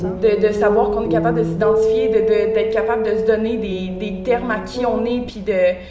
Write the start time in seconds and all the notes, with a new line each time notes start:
0.00 F#3
0.51 G#3
1.05 E3
1.59 A3
3.68 F#3
4.74 B3